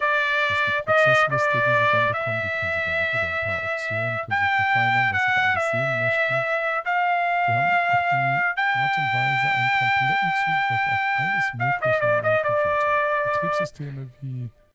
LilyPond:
\new Staff \with { instrumentName = "trumpet" } { \time 4/4 \tempo 4 = 140 d''2 dis''4 d''4~ | d''4 e''2.~ | e''2 g''2 | fis''4 e''2. |
f''1 | g''1~ | g''2. f''8 dis''8 | d''8 dis''8 d''2. | }